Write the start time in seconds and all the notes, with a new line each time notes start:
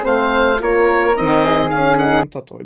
0.00 A3 C4 C5 F5
0.58 A#3 F4 A#4 C#5
1.14 C4 D#4 D#5
1.44 G#4
1.69 C#4 F5
1.98 D#4 F#5